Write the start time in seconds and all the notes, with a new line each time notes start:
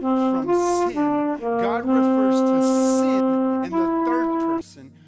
0.00 C4
0.44 F4
0.91 D4
1.38 A#3
1.83 C4
3.68 E4